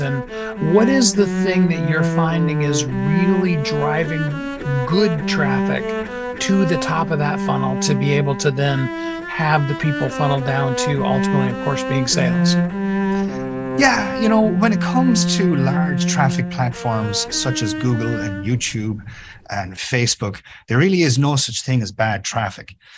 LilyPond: \new Staff \with { instrumentName = "cello" } { \time 4/4 \tempo 4 = 104 b8 a8 g4 fis4 e4 | d4 g4 a4 d'8 cis'8 | b8 a8 g4 a8 b8 c'4 | g2. e'4 |
f'8 e'8 d'8 c'8 b4 g4 | c'4 f4 g4 c4 | c'4 f2.~ | f4 ais4 dis'4 d'4 | }